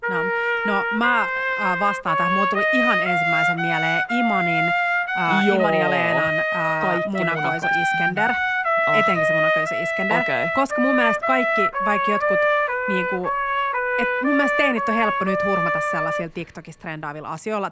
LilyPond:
\new Staff \with { instrumentName = "trumpet" } { \time 4/4 \tempo 4 = 118 ais'2 c''2 | cis''4 dis''4 f''4 fis''4 | f''2 fis''4 dis''4~ | dis''2 e''8 fis''8 g''4 |
fis''4 e''4 dis''4 e''4~ | e''4 d''4 e''4 cis''4 | d''4 b'4 cis''4 b'4 | d''4 cis''4 d''2 | }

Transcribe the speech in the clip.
no, no mä äh, vastaan tähän. Mulla tuli ihan ensimmäisen mieleen Imanin, äh, Joo. Imani ja Leenan äh, Kaikki munakoiso munakoiso. Iskender. Oh. Etenkin se munakoiso Iskender. Okei. Koska mun mielestä kaikki, vaikka jotkut niin kuin, et mun mielestä teinit on helppo nyt hurmata sellaisilla TikTokissa trendaavilla asioilla.